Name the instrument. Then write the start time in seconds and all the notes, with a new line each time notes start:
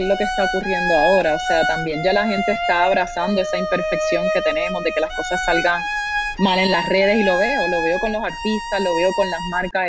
violin
0.00 F#5
0.63 G#5
1.23 F#5
1.92 F5
3.18 D#5
5.09 F#5
5.72 G#5
6.37 A#5
7.00 G#5
8.28 A#5